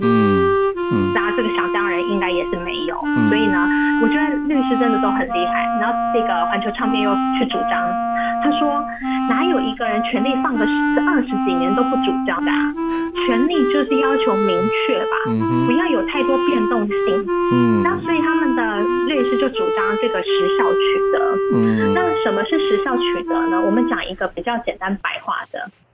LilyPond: \new Staff \with { instrumentName = "clarinet" } { \time 4/4 \tempo 4 = 80 g'4 f'2. | d'2 c'4 ais4~ | ais4 c'4 ais2 | c'4 ais8 c'8 d'4 c'4~ |
c'8 d'8 e'8 f'8 g'8 a'4.~ | a'8 e'4 f'4 g'8 f'4 | e'4 f'8 g'8 a'4 g'4~ | g'4 a'4 g'8 f'8 e'4 | }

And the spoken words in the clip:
嗯。嗯，大家这个想当然应该也是没有，嗯、所以呢，我觉得律师真的都很厉害。然后这个环球唱片又去主张，他说哪有一个人权利放个十二十几年都不主张的啊？权利就是要求明确吧，不要有太多变动性。嗯，那所以他们的律师就主张这个时效取得。嗯，那什么是时效取得呢？我们讲一个比较简单白话的，